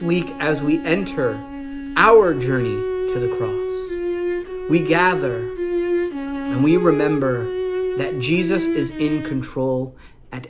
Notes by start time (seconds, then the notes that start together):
0.00 C#4
2.22 F#4
3.88 F4
4.46 F#4
5.56 F4
6.11 C#4
6.67 G#4
7.20 F#4
8.35 E4
8.90 D#4